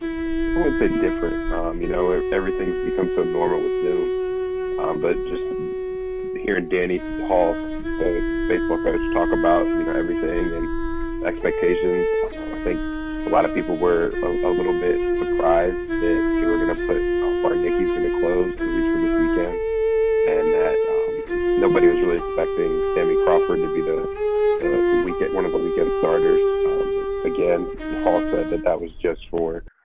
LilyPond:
\new Staff \with { instrumentName = "viola" } { \time 4/4 \tempo 4 = 67 e'2 fis'2~ | fis'2.~ fis'8. dis'16~ | dis'8. e'2.~ e'16~ | e'8. a'4 dis'2 f'16~ |
f'4.~ f'16 e'4 f'4~ f'16~ | f'8. e'4 a'2 f'16~ | f'8. g'2~ g'16 gis'8 f'8 | g'2. dis'4 | }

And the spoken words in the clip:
I wouldn't say different. Um, you know, everything's become so normal with Zoom. Um, but just hearing Danny Hall, the baseball coach, talk about you know everything and expectations, um, I think a lot of people were a, a little bit surprised that they were going to put uh, Bartnicki's going to close at least for this weekend, and that um, nobody was really expecting Sammy Crawford to be the the weekend one of the weekend starters. Um, again, Hall said that that was just for